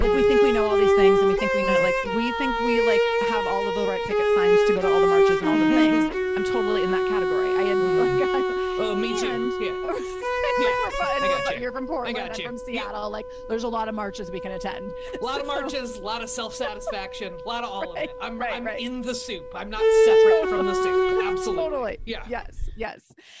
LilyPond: \new Staff \with { instrumentName = "violin" } { \time 4/4 \tempo 4 = 88 gis'4 g'4 c''4 ais'4~ | ais'2 gis'4 g'4 | dis'4 fis'2.~ | fis'2. b'4 |
cis''4 b'2.~ | b'1~ | b'1~ | b'4 a'4 fis'2 | }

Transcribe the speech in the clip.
like we mm. think we know all these things and we think we know mm. like we think we like have all of the right picket signs to go to all the marches and all the things i'm totally in that category i had mm. like I, oh me and, too yeah like yeah, we're, but, you. are from Portland. I'm from Seattle. Yeah. Like there's a lot of marches we can attend. A lot so, of marches, a lot of self satisfaction, a lot of all right, of it. I'm, right, I'm right. in the soup. I'm not separate totally. from the soup. Absolutely. Totally. Yeah. Yes. Yes.